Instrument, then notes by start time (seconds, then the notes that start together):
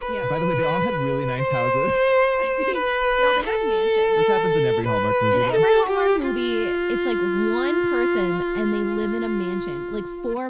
violin
0.01 B4
1.38 C5
2.74 B4
3.45 A4
4.84 B4
5.51 A4
5.87 G4
6.22 F4